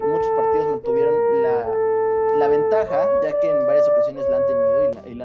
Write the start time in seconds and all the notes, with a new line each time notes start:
0.00 A4
0.84 A#4
1.64 A4
2.87 C#5
3.30 D5
4.14 C#5